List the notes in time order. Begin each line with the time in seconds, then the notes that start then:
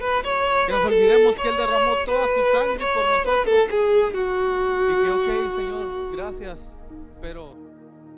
0.00 B4
0.23 C#5
0.69 B4
0.89 A4
1.37 C#5
2.07 B4
2.79 C#5
3.25 B4
3.45 A4
3.70 G#4
4.14 F#4